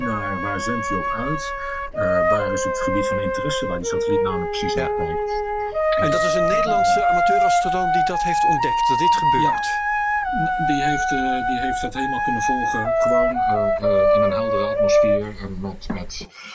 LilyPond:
\new Staff \with { instrumentName = "flute" } { \time 4/4 \tempo 4 = 126 cis''1 | dis''4 c''2. | ais'4 gis'2. | dis''2 f''2 |
fis''4 gis''4 ais''2 | gis''4. fis''2~ fis''8~ | fis''4 gis''2 e''4 | fis''8 e''8 d''4 cis''4 d''4 | }